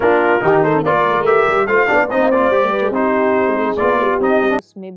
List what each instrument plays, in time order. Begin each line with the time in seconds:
0.00 tuba A#3, trombone D4, horn F4, trumpet A#4
0.40 tuba D#3, trombone D#4, horn G4
0.63 horn A4, trumpet C5
0.82 tuba A#3, trombone F4, horn A#4, trumpet D5
1.22 tuba A3, trombone G4, trumpet E5
1.47 tuba G3
1.66 tuba A3, trombone F4, horn C5, trumpet F5
1.86 tuba B3, trombone D4, horn D5
2.10 tuba C4, trombone D#4, horn C5, trumpet D#5
2.30 trombone F4, trumpet D5
2.50 tuba G3, trombone G4
2.71 horn B4
2.90 tuba C4, trombone D#4, horn G4, trumpet C5
3.59 horn G#4
3.76 tuba B3, trombone F4, trumpet D5
3.98 horn G4
4.19 tuba C4, trombone D#4, trumpet D#5
4.50 trombone D4